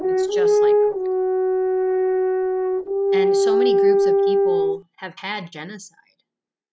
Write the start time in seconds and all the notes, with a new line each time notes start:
0.00 F#4
0.28 G#4
0.91 F#4
2.86 G4